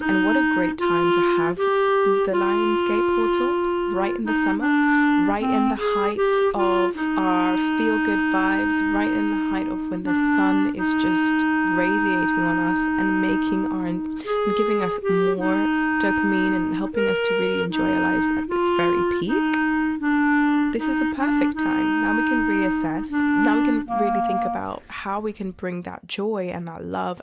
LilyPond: \new Staff \with { instrumentName = "clarinet" } { \time 4/4 \tempo 4 = 78 dis'4 f'4 g'4 f'4~ | f'4. dis'8 d'4 c'8 gis'8 | g'8 f'8 dis'2.~ | dis'4 d'4 dis'2~ |
dis'2~ dis'8 gis'4 g'8 | dis'2 ais'4 dis'4 | f'4 dis'4 d'4 dis'8 d'8 | dis'2 d'4 ais4 | }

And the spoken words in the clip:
And what a great time to have the Lionsgate portal right in the summer, right in the height of our feel good vibes, right in the height of when the sun is just radiating on us and making our and giving us more dopamine and helping us to really enjoy our lives at its very peak this is a perfect time. Now we can reassess. Now we can really think about how we can bring that joy and that love